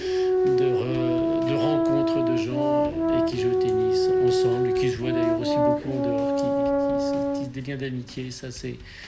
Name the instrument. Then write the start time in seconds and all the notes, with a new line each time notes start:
horn
0.00 F#4
0.85 E4
2.50 D4
2.91 E4
3.31 F#4
5.01 E4
5.39 D4
5.85 C#4